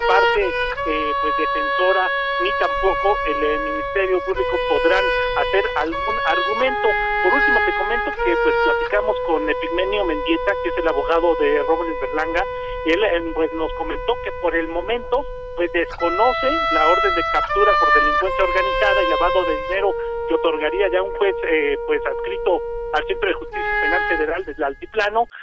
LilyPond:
\new Staff \with { instrumentName = "oboe" } { \time 4/4 \tempo 4 = 79 ais'8 b'8 cis''2.~ | cis''4.~ cis''16 b'2 cis''16~ | cis''8. gis'2 ais'4 b'16~ | b'1~ |
b'1~ | b'4 e''2 d''4 | c''2 ais'2~ | ais'2. gis'4 | }